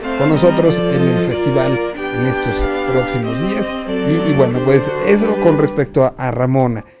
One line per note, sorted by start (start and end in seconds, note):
0.00 0.32 A3
0.00 0.65 C4
0.00 0.33 C5
0.00 0.33 F5
0.32 0.64 G3
0.32 0.65 A#4
0.32 0.65 D#5
0.65 1.30 F3
0.65 1.93 F4
0.65 1.31 A4
0.65 0.97 D5
0.97 1.29 D#5
1.30 1.95 A#3
1.30 1.96 A#4
1.30 1.94 D5
1.93 3.22 B3
1.93 3.22 D4
1.93 3.86 G4
1.93 2.59 G5
2.59 3.23 F5
3.22 3.86 C4
3.22 4.20 C4
3.22 3.87 D#5
3.86 4.50 F#3
3.86 4.50 A4
3.86 4.52 D5
4.20 4.52 A3
4.51 5.13 D3
4.51 5.81 D4
4.51 4.83 G4
4.51 5.18 C5
4.87 5.18 F#4
5.13 5.77 G3
5.13 5.83 G4
5.13 5.83 B4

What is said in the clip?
con nosotros en el festival en estos próximos días. Y, bueno, pues eso con respecto a Ramona.